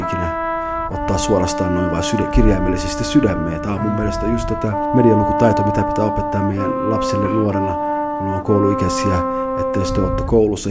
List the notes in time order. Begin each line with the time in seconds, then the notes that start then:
0.00 E4
0.91 D4
3.76 E4
4.69 D4
6.55 C4
7.51 D4
8.45 C4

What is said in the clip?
ikinä ottaa suorastaan noin vain sydä, kirjaimellisesti sydämeen. Tämä on mun mm. mielestä just tätä medialukutaito, mitä pitää opettaa meidän lapsille nuorena, kun on kouluikäisiä, että jos te olette koulussa